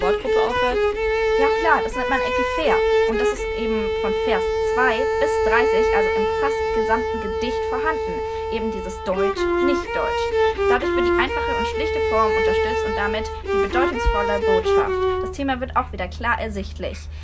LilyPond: \new Staff \with { instrumentName = "violin" } { \time 4/4 \tempo 4 = 125 gis'8 a'8 b'8 gis'8 a'2 | b'4. a'4 gis'8 a'4~ | a'1~ | a'1~ |
a'2. g'8 f'8~ | f'8 ais'4 a'8 g'8 f'4 ais'8~ | ais'8 a'2.~ a'8 | g'8 f'8 ais'4 a'8 g'8 fis'4 | }